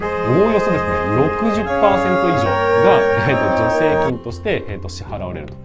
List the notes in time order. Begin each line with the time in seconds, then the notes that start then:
0.00 G#3 G#4 C5 D#5
1.64 C#4 C#5 F5
2.44 A#3 A#4 G5
3.29 C4 D#4
3.71 A#3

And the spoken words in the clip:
おおよそですね60%以上が、えーと、助成金として、えーと、支払われると。